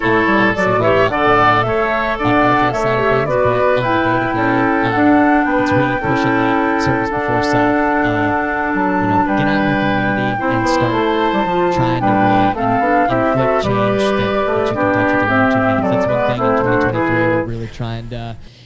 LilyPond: <<
  \new Staff \with { instrumentName = "flute" } { \time 4/4 \tempo 4 = 110 cis''4 d''8 e''8 fis''4 e''4 | fis''4 e''4 d''4 g''4~ | g''4 fis''4 g''2~ | g''4 fis''2. |
a''4 g''2. | a''2 g''4 f''4 | e''4 d''2. | e''4 d''4 c''4 b'4 | }
  \new Staff \with { instrumentName = "oboe" } { \time 4/4 a'4. cis''8 d''4 cis''4 | d''4 cis''4 b'2 | a'2 b'4 a'4~ | a'1~ |
a'4 b'2 c''4~ | c''2 b'4 a'4 | g'8 a'8 b'2 g'4~ | g'4 a'8 b'8 e'8 fis'8 gis'4 | }
  \new Staff \with { instrumentName = "clarinet" } { \time 4/4 e'4 fis'8 g'8 a'2~ | a'4. g'8 fis'4 e'4~ | e'4 d'2 e'4~ | e'4 d'2.~ |
d'2. e'4~ | e'4 f'8 e'8 d'4 c'8 d'8 | e'8 fis'8 g'2 d'4 | c'4. b8 c'8 d'8 e'4 | }
  \new Staff \with { instrumentName = "bassoon" } { \time 4/4 a8 g8 fis8 e8 d4 a4 | d'4 a4 b4 e'4 | cis'4 d'4 b4 cis'4~ | cis'4 d'2. |
fis4 g2 c'8 b8 | a8. g16 f4 g4 a8 b8 | c'4 g4. a8 b4 | c'4 fis8 gis8 a4 e4 | }
>>